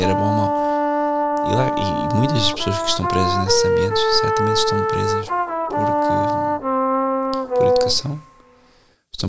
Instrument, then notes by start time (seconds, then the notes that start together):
trombone
0.00 D4
2.58 E4
3.02 F4
3.46 A#4
3.90 A4
5.29 F4
5.47 E4
5.71 D4
6.61 C4
7.48 B3